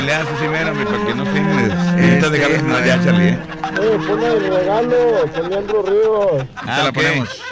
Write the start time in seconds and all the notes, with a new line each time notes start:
0.00 A#3
0.61 G#3
1.14 G3
1.71 F3
2.24 D#3
2.79 F3
3.37 D#3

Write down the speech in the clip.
No le haces primero, hombre, para que no tienes. Este, Ahorita dejarles a cenar ya, Charlie, ¿eh? Oye, ponle el regalo, con Leandro Ríos. Ah, te la ponemos.